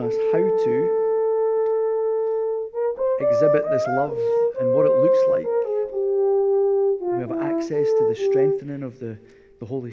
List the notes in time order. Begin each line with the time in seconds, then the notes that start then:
0.00 A4
2.73 A#4
2.97 C5
3.19 D5
3.63 D#5
3.85 F5
4.08 A#4
4.55 C5
5.44 A#4
5.64 G#4
5.91 G4
7.00 F4
7.25 E4
7.72 A4
8.17 G4